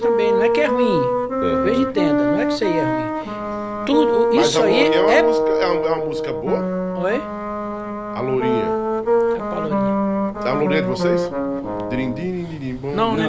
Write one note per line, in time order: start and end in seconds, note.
0.00 0.64 A#3
0.64 1.28 B3
1.28 1.93 C4
1.94 2.59 D4
2.60 3.25 D#4
3.25 3.89 G#3
3.90 4.50 A#3
4.50 6.44 D#3
6.45 7.09 F#3
7.09 8.38 G#3
8.38 9.02 A3
9.04 9.36 A#3
9.38 9.68 G#3
9.68 10.33 G3
10.33 10.63 G#3
10.63 10.95 F#3
10.98 11.29 F3
11.29 11.61 C#3
11.62 12.27 G#2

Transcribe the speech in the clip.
também. Não é que é ruim. Uhum. Veja entenda, não é que isso aí é ruim. Tudo, Mas isso a aí é uma, é... Música, é, uma, é uma música boa? Oi? A Lourinha. É qual a Lourinha? A Lourinha é de vocês? Dirim, dirim, dirim, bom, não, não é